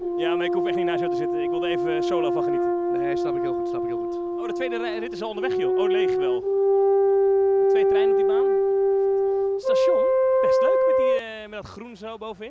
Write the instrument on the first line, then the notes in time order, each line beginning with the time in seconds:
horn
0.00 F4
5.35 F#4
6.41 G4
9.63 C5